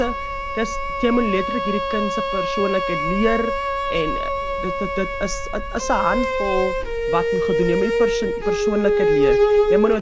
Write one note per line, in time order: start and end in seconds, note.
0.00 5.78 C#5
5.78 6.84 C5
6.84 8.41 A#4
8.41 9.99 G#4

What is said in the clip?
'n dis jy moet letterlik hierdie kind se persoonlikheid leer en eh, dit dit dit is 'n handvol wat moet gedoen. Jy moet die persoon persoonlikheid leer. Jy moet nou